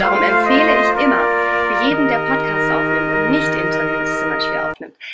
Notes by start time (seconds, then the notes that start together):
0.00 A3 F4 C5 F5
0.45 D#5
0.95 A#3 A#4 D5
1.90 D#3 G4 D#5